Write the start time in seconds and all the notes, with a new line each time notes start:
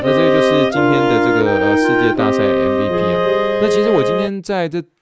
0.00 C4 G4 C5 D#5
0.71 D4 F4 A#4 F5
1.44 D#4 G5
1.81 F4
2.15 C4 G4 C5 D#5
2.88 F3 G#4
3.23 G3
3.59 G#3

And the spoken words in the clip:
那这个就是今天的这个呃世界大赛 MVP 啊。那其实我今天在这